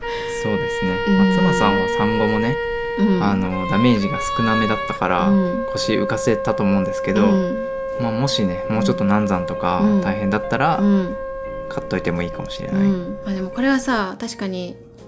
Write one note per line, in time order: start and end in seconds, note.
0.02 3.50 A#4
3.50 4.00 C5
4.00 4.99 C#5
4.99 13.99 C5